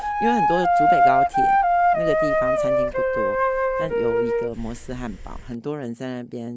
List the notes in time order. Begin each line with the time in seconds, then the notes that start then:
0.00 G#5
0.63 F5
1.33 G5
1.62 F5
1.94 D#5
2.57 D5
2.93 C5
3.88 A#4